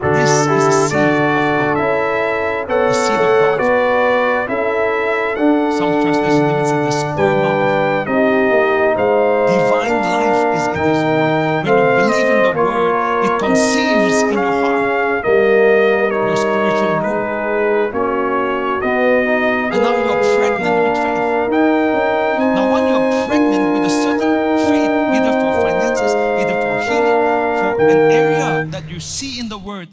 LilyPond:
<<
  \new Staff \with { instrumentName = "trumpet" } { \time 4/4 \tempo 4 = 67 a'4 d''4 e''4 fis''4 | d''4 e''4 fis''2 | g''4 dis''4 f''2 | g''4 f''8 dis''8 cis''4 dis''4 |
f''4 dis''4 cis''4 b'4 | cis''4 dis''4 f''2 | g''4 gis''2 g''4~ | g''4 f''2 g''4 | }
  \new Staff \with { instrumentName = "horn" } { \time 4/4 fis'8 g'8 a'2 cis''4 | b'4 a'2. | b'4 g'4 c''4 ais'4~ | ais'4 c''4 ais'4. gis'8~ |
gis'4 ais'2 gis'4 | fis'2 b'4 ais'4~ | ais'4 c''4 ais'2 | c''2 ais'2 | }
  \new Staff \with { instrumentName = "trombone" } { \time 4/4 d'8 e'8 fis'4 e'4 a'4 | fis'4 e'4 d'2~ | d'4 dis'2 d'4 | dis'4 c'4 f'4 dis'4 |
cis'4 ais4 dis'2 | cis'4 b8 dis'8 gis'4 d'4 | dis'2 f'4 dis'4~ | dis'2 d'4 ais4 | }
  \new Staff \with { instrumentName = "tuba" } { \time 4/4 d4 d'4 cis'4 b8 a8 | b4 cis'4 d'4 d4 | g4 c'8 ais8 gis4 ais4 | dis4 a4 ais4 c'4 |
cis'4 g2 gis4 | ais4 b4 ais8 gis8 ais4 | dis'8 cis'8 c'4 d'4 dis'8 d'8 | c'8 ais8 gis4 ais4 dis4 | }
>>